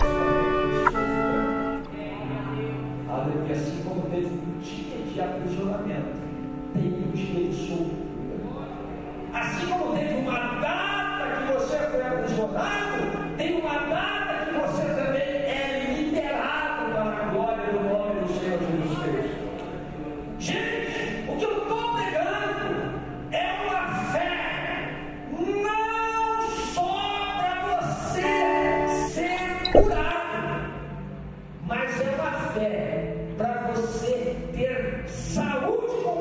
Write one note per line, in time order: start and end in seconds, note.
0.00 0.91 D4
0.00 0.91 F#4
0.00 29.10 A4
0.00 0.90 D5
0.91 1.79 A3
0.91 1.82 C#4
0.91 1.79 E5
1.79 28.15 D3
1.79 28.20 D4
1.79 28.16 F#5
28.20 29.11 D4
28.20 29.11 F#4
28.20 29.11 A5